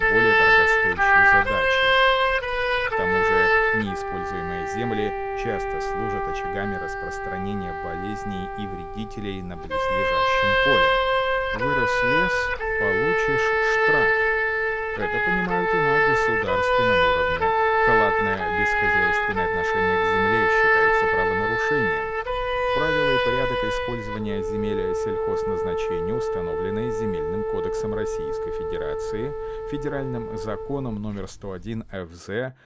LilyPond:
\new Staff \with { instrumentName = "oboe" } { \time 4/4 \tempo 4 = 62 a'4 g'8 c''4 b'8 a'4 | g'1~ | g'2 c''2 | b'4 a'2~ a'8 gis'8 |
a'4 b'4 a'4 gis'4 | a'2. b'4~ | b'4 a'2.~ | a'1 | }